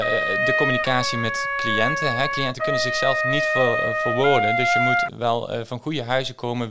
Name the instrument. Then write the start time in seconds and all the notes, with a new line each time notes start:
trumpet
0.00 D#5
0.85 C#5
2.59 D#5
4.23 F5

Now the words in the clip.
de communicatie met cliënten. Hè. Cliënten kunnen zichzelf niet uh, verwoorden. Dus je moet wel van goede huizen komen.